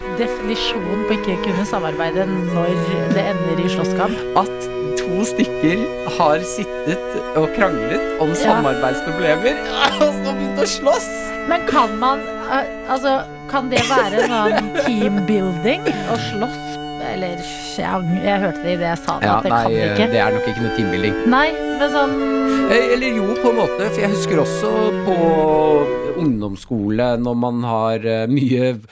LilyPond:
<<
  \new Staff \with { instrumentName = "violin" } { \time 4/4 \tempo 4 = 73 b'2. cis''4~ | cis''4 dis''2.~ | dis''4 e''4 fis''2 | e''1 |
fis''1~ | fis''1 | g''2 fis''4 e''4 | d''4 cis''2 b'4 | }
  \new Staff \with { instrumentName = "violin" } { \time 4/4 fis'4 gis'8 ais'8 b'2 | ais'4 b'2.~ | b'4 a'2 b'4~ | b'4 a'2.~ |
a'1~ | a'1 | b'4 a'4. d''8 cis''4 | b'2 ais'4 fis'4 | }
  \new Staff \with { instrumentName = "viola" } { \time 4/4 dis'2 fis'4 gis'4 | fis'1~ | fis'4 e'4 d'2~ | d'4 cis'2. |
d'1~ | d'1~ | d'4 e'4 d'8 a'4 g'8 | fis'4 g'4 fis'8 e'8 dis'4 | }
  \new Staff \with { instrumentName = "cello" } { \time 4/4 b8 ais8 gis4 dis4 e4 | fis4 b,2. | b4 cis'4 d'8 cis'8 b8 a8 | g4 a2. |
d1~ | d2 d'4 cis'4 | b4 cis'4 d'4 a4 | b4 e4 fis4 b,4 | }
>>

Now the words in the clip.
definisjonen på ikke kunne samarbeide når det ender i slåsskamp. At to stykker har sittet og kranglet om Ja. samarbeidsproblemer, og så begynt å slåss! Men kan man eh, Altså, kan det være sånn teambuilding å slåss? Eller jeg, jeg hørte det i det jeg sa det, Ja, at det nei, kan det ikke. det er nok ikke noe teambuilding. Nei, men sånn Eh, Eller jo, på en måte, for jeg husker også på ungdomsskole når man har eh, mye